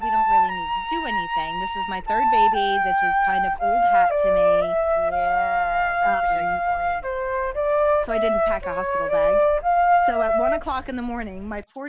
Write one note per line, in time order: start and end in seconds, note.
0.00 0.48 A5
0.48 2.02 A#5
2.06 2.54 A5
2.54 3.57 G5
3.59 4.10 F5
4.10 4.61 D5
4.61 5.10 E5
5.10 7.02 F5
7.02 7.54 C5
7.54 8.05 D5
8.07 8.59 E5
8.62 9.09 C#5
9.09 9.60 D5
9.62 10.11 F5
10.11 10.63 E5